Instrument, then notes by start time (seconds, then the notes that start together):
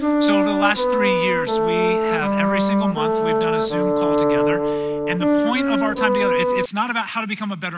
bassoon
0.00 D4
0.74 B3
1.45 A3
2.20 G3
2.94 A3
3.68 D3
5.18 D4
5.53 C#4
5.95 B3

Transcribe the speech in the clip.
so, over the last three years, we have every single month, we've done a Zoom call together. And the point of our time together, it's, not about how to become a better